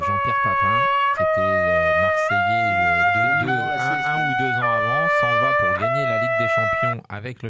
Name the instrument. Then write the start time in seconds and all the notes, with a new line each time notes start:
trumpet
0.00 C#5
1.16 D#5
2.28 F5
3.47 F#5
4.62 D5
5.81 E5